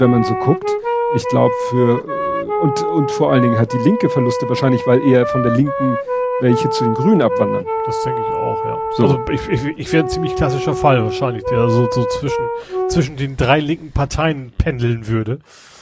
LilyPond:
\new Staff \with { instrumentName = "saxophone" } { \time 4/4 \tempo 4 = 147 fis'4. gis'8 ais'4 b'4~ | b'4 cis''4 gis'2 | cis''4 b'2.~ | b'8. d''4 cis''4 b'4 a'16~ |
a'4.~ a'16 b'4 a'4~ a'16~ | a'1 | fis'1 | b'2 ais'4 fis'4 | }